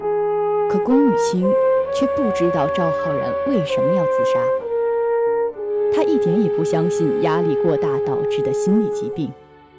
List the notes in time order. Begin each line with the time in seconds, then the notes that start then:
0.00 G#4
0.89 A#4
1.41 C5
1.85 C#5
3.68 C5
4.61 A#4
5.56 G#4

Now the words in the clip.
可宫羽清却不知道赵浩然为什么要自杀。他一点也不相信压力过大导致的心理疾病，